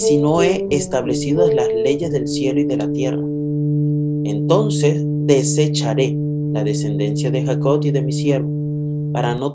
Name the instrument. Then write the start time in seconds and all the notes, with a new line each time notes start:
tuba
0.00 A3
0.35 G3
0.69 F#3
1.03 D3
1.34 A3
2.02 D3